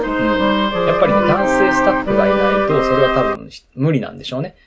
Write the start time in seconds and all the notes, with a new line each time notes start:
0.00 G#3 D#4 C5
0.37 G3
0.70 F3 G#4 D5
1.03 D#3 G3 B4
1.19 F4
1.36 C3 D#4 G4 C5
2.05 G3 G4 B4 D5
2.66 C4 C5 D#5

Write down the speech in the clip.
うん。やっぱりね、男性スタッフがいないと、それは多分無理なんでしょうね。